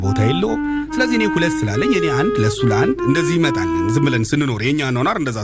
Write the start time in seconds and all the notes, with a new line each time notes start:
0.00 C4
0.43 D4
0.86 D#4
1.70 G#4
2.56 G4
2.95 F4
3.38 E4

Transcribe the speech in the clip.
ቦታ የለውም። ስለዚህ እኔ ሁለት ስላለኝ እኔ አንድ ለሱ ለአንድ እንደዚህ ይመጣል። ዝም ብለን ስንኖር የኛ ኖናር እንደዛ